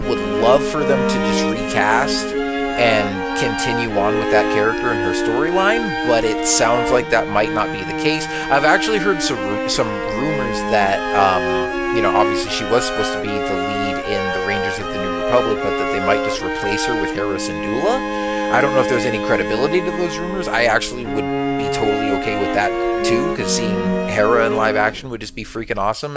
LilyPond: <<
  \new Staff \with { instrumentName = "violin" } { \time 4/4 \tempo 4 = 77 dis''2. f''4 | g''4 gis''2 g''4 | f''4 g''2.~ | g''4 gis''2. |
fis''4 f''4 g''4 dis''4 | f''4 g''4 gis''2~ | gis''2. f''4~ | f''2 dis''2 | }
  \new Staff \with { instrumentName = "violin" } { \time 4/4 gis'4 ais'4 gis'2 | ais'4 gis'4 ais'2~ | ais'1 | c''2 dis''4 cis''4 |
dis''4 cis''2 dis''4 | cis''8 c''8 ais'4 c''2~ | c''2. gis'4~ | gis'4 cis''4 ais'4 gis'4 | }
  \new Staff \with { instrumentName = "viola" } { \time 4/4 c'4 ais8 dis'8 c'4 cis'4~ | cis'4 dis'4 f'4. dis'8~ | dis'8 d'8 dis'2.~ | dis'2 gis'8 fis'8 f'4 |
gis'2 ais'4 gis'4~ | gis'4 dis'2.~ | dis'2. cis'4~ | cis'8 dis'8 f'4 ais4 c'4 | }
  \new Staff \with { instrumentName = "cello" } { \time 4/4 gis4 g4 gis4 cis'8 c'8 | ais4 c'4 d'4 dis'4 | ais4 dis2 dis'8 d'8 | c'8 ais8 gis4 c'4 cis'4 |
c'4 cis'4 ais4 c'4 | cis'4 dis'4 gis2~ | gis2. cis4 | cis'8 c'8 ais8 gis8 fis4 gis4 | }
>>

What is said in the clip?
would love for them to just recast and continue on with that character and her storyline, but it sounds like that might not be the case. I've actually heard some some rumors that um, you know, obviously she was supposed to be the lead in the Rangers of the New Republic, but that they might just replace her with Hera Syndulla. I don't know if there's any credibility to those rumors. I actually would be totally okay with that too, because seeing Hera in live action would just be freaking awesome,